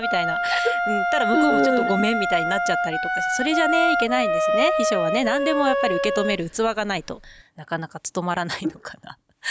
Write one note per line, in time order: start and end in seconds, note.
0.00 2.90 F5
2.90 3.48 F#5
3.49 4.06 F5
4.06 5.21 D#5
5.21 6.38 C#5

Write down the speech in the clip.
みたいな。うん、たら向こうもちょっとごめんみたいになっちゃったりとかして、それじゃね、いけないんですね。秘書はね、何でもやっぱり受け止める器がないとなかなか務まらないのかな。